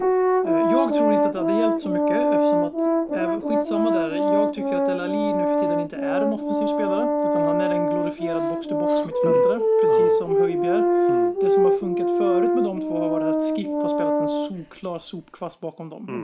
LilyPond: \new Staff \with { instrumentName = "horn" } { \time 4/4 \tempo 4 = 132 fis'4 e'4 d'4 e'4 | d'2 e'8. d'16 e'8 d'8 | e'4 d'4 cis'4 d'4~ | d'4 cis'4 d'2~ |
d'2 e'4 d'4 | b'4 a'4. g'8 f'4~ | f'4 g'4 f'2 | dis'2 d'2 | }